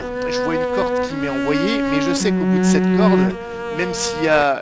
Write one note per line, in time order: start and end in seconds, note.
0.00 1.09 B3
1.09 2.19 C#4
2.19 3.30 F#3
3.30 4.41 A#3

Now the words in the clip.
je vois une corde qui m'est envoyée, mais je sais qu'au bout de cette corde, même s'il y a,